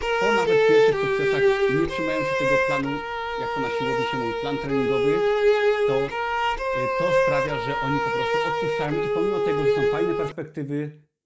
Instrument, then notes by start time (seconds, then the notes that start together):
violin
0.01 A#4
0.45 A4
0.92 G4
1.89 C5
2.83 A#4
4.68 G#4
6.10 A#4
6.58 C5
7.47 A#4
8.89 G#4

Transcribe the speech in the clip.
po nawet pierwszych sukcesach nie trzymają się tego planu, jak to na siłowni się mówi, plan treningowy, to y, to sprawia, że oni po prostu odpuszczają i pomimo tego, że są fajne perspektywy,